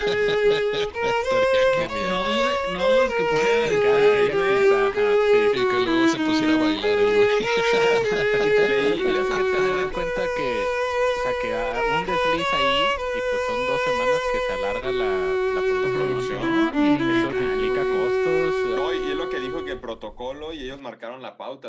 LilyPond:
\new Staff \with { instrumentName = "violin" } { \time 4/4 \tempo 4 = 97 gis'4. ais'8 c''4 cis''4~ | cis''8 c''8 ais'4 gis'4 g'4 | gis'4 fis'8 e'8 dis'4 gis'4 | ais'4 gis'4. fis'4. |
b'2. ais'8 b'8 | cis''4 b'2. | fis'2~ fis'8 e'8 d'8 e'8 | fis'1 | }